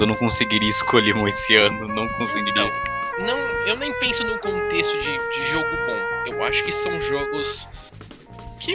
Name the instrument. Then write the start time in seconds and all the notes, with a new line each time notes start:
trumpet
0.00 C5
1.87 C#5
3.12 A#4
3.81 B4
4.08 A#4
4.43 G#4
5.04 A#4
6.31 G#4